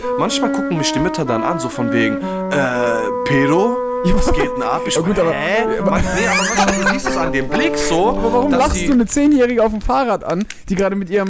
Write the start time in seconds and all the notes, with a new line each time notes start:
0.00 B3
0.26 C#4
0.73 D#4
1.25 E4
1.71 C#4
2.20 F#3
2.71 B3
5.04 G#3
5.52 A3
5.78 G3
6.01 F#3
6.54 G3
7.01 C3
7.47 D3
8.00 G2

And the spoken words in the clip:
Manchmal gucken mich die Mütter dann an, so von wegen, äh, Pedo? Ja. Was geht denn ab? Ich Ja, gut, aber- hä? Man, nee, aber manchmal, du siehst es an dem Blick so. Aber warum lachst die, du eine Zehnjährige auf dem Fahrrad an, die gerade mit ihrem,